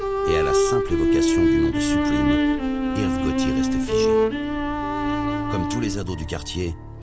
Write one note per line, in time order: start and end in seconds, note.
0.00 0.86 G4
0.90 1.72 E4
1.72 2.58 D4
2.58 3.86 C4
3.88 4.30 A3
4.30 6.02 D4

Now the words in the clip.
et à la simple évocation du nom de Supreme, Irv Gotti reste figé. Comme tous les ados du quartier,